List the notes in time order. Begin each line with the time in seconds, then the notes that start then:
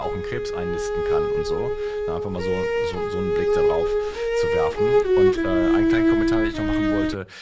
0.01 G#4
2.38 A#4
2.94 G#4
4.14 A#4
4.74 G#4
5.04 F#4
5.35 E4
6.53 D#4